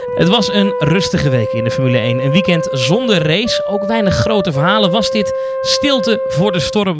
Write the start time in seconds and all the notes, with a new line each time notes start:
0.00 B4
1.14 C5
3.43 D5
4.53 C5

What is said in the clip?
Het was een rustige week in de Formule 1. Een weekend zonder race. Ook weinig grote verhalen. Was dit stilte voor de storm?